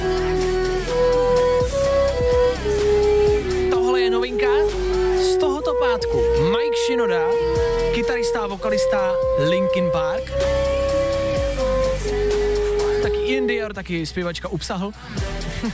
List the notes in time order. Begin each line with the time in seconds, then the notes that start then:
0.00 F#4
0.86 B4
1.70 C#5
2.13 B4
2.61 G#4
3.42 F#4
4.28 G#4
4.71 F#4
5.59 B4
5.98 A#4
8.59 C5
10.28 C#5
11.56 C5
12.01 G#4